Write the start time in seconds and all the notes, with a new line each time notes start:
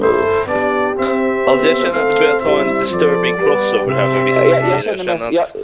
0.00 A3 E4 A4 C5
0.46 B3 D4 G4 D5
0.95 C4 E5
1.44 B3
1.92 A3 A4 F5
2.40 G3 E4 E5
2.89 F3 A4 D5
3.37 G3 B3 G4
3.85 C3 C4 E5
4.59 D4